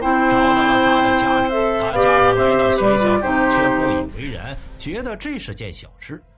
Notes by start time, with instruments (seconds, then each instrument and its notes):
0.00 bassoon C4, clarinet E4, oboe C5, flute G5
1.49 clarinet A4, flute E5
1.91 bassoon B3, clarinet G4, oboe D5, flute F5
2.35 bassoon C4, oboe C5, flute E5
2.76 bassoon G3, oboe B4, flute D5
2.99 clarinet F4
3.20 bassoon C3, clarinet D#4, oboe G4, flute C5